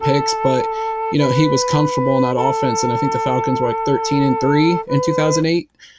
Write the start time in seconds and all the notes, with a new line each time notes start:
0.00 A4
1.18 B4
2.34 A4
4.87 B4